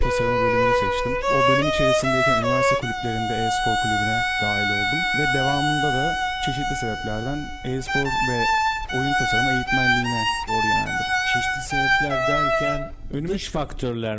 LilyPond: \new Staff \with { instrumentName = "violin" } { \time 4/4 \tempo 4 = 149 b'2. cis''4 | dis''4 e''4 cis''4 fis''4~ | fis''1~ | fis''1~ |
fis''2.~ fis''8 g''8 | a''2 fis''2 | g''4 ais''4 a''4 fis''4~ | fis''4 g''4 e''2 | }